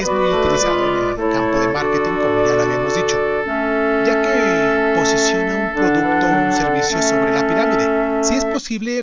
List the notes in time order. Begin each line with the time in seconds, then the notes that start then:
0.00 B3 F#4 B4 D5
0.30 A3
0.60 G#3 F4
1.16 A3 E4 A4 C#5
1.73 D3 F#4 D5
3.43 A3 C#4 E5
5.73 D3 D4 F#5
6.01 E3
6.30 F#3
6.60 D3
6.89 A3 C#4 E5